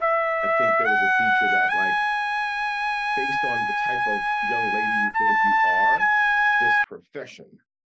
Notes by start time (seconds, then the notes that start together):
0.00 E5
0.85 F#5
1.69 G#5
5.13 A5
5.99 G#5